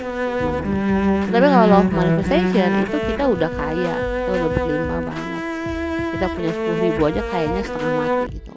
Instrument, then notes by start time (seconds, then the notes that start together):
cello
0.00 B3
0.63 G3
1.27 F#3
1.91 E3
2.25 F#3
2.54 G3
2.87 A3
3.19 B3
5.12 E4
6.37 A3
7.01 A#3
7.66 B3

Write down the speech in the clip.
teman-teman. Tetapi kalau manifestation itu kita udah kaya kita udah berlimpah banget. Kita punya 10 ribu aja kayaknya setengah mati gitu.